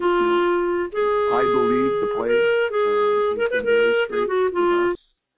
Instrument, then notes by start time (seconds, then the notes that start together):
clarinet
0.00 F4
0.91 G#4
2.25 A#4
2.70 G#4
3.36 A#4
3.50 B4
3.63 A#4
4.09 G#4
4.27 F#4
4.52 F4